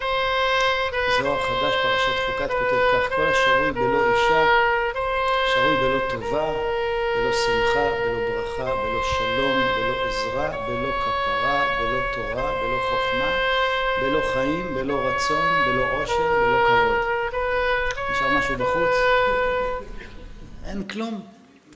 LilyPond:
\new Staff \with { instrumentName = "oboe" } { \time 4/4 \tempo 4 = 97 c''4. b'8 c''2 | b'4 c''4 ais'2 | c''2 ais'2~ | ais'2 c''2~ |
c''4 cis''2. | c''1 | cis''2 ais'2 | b'4 cis''4 b'2 | }